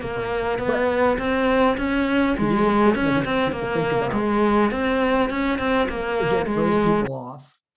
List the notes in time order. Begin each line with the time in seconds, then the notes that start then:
0.00 A#3
0.59 B3
1.18 C4
1.77 C#4
2.37 G#3
2.95 C#4
3.24 C4
3.52 A#3
4.12 G#3
4.71 C4
5.29 C#4
5.58 C4
5.89 A#3
6.46 G#3